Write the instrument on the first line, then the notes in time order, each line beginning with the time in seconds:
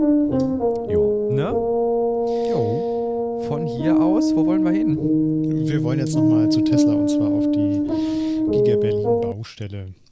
tuba
0.00 D4
0.31 C4
0.59 A#3
0.87 G#3
1.50 A#3
3.78 D#4
5.00 D#3
6.13 D#4
6.69 D4
7.88 D#4
8.47 G#3
9.04 A#3